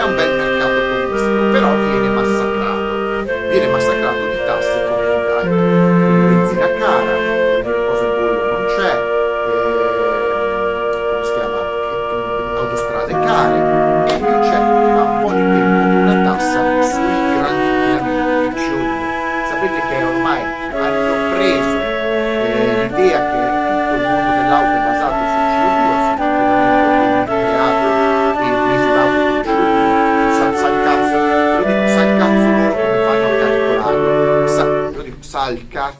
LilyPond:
<<
  \new Staff \with { instrumentName = "flute" } { \time 4/4 \tempo 4 = 55 dis''2. c''4 | d''4 c''2 d''4~ | d''1 | dis''4 f''4 fis''2~ |
fis''4 gis''2 e''4~ | e''4 fis''4 g''4 a''4 | g''4 a''2 g''4 | fis''4 e''2 d''4 | }
  \new Staff \with { instrumentName = "clarinet" } { \time 4/4 c''4 ais'2 c''4~ | c''8 ais'8 a'4 c''4 ais'4~ | ais'1 | fis'4 gis'4 ais'4 b'4~ |
b'2. cis''4~ | cis''4 d''2 e''4 | d''4 e''4 d''4 a'4~ | a'8 d''4. cis''4 a'4 | }
  \new Staff \with { instrumentName = "clarinet" } { \time 4/4 g'2. f'4~ | f'1~ | f'1 | ais4 b4 cis'4 dis'8 e'8 |
fis'8 dis'8 e'2 gis'4 | a'1 | d'4 a'8 g'8 fis'4 e'4 | fis'8 a'8 b'8 e'8 a'8 g'8 fis'4 | }
  \new Staff \with { instrumentName = "cello" } { \time 4/4 c'4 g2 a4 | ais4 f4 a4 ais4~ | ais1 | dis4 gis4 fis4 b8 cis'8 |
dis'8 b8 e'2 cis'4 | a4 d'2 cis'4 | b4 cis'4 d'4 cis'4 | d'4 g4 a4 d4 | }
>>